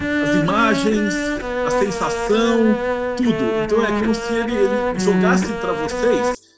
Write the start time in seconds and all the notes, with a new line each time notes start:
0.00 D4
0.45 C#4
0.94 D4
1.41 B3
1.85 A#3
2.31 B3
3.25 A3
3.69 G#3
4.05 A#3
4.49 B3
4.96 F#3
5.44 A#3
5.90 B3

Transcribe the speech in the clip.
as imagens, a sensação, tudo. Então é como se ele, ele jogasse para vocês.